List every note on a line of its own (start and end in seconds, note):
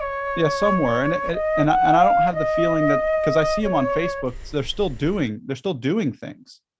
0.00 1.30 C#5
1.32 1.65 D#5
1.65 1.97 F#5
1.97 2.30 F5
2.32 3.62 D#5
3.62 4.27 C#5